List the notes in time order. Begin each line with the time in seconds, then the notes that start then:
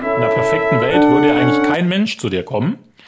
0.00 C#4 E4 A4 E5
0.90 D4 F#5
1.35 C#4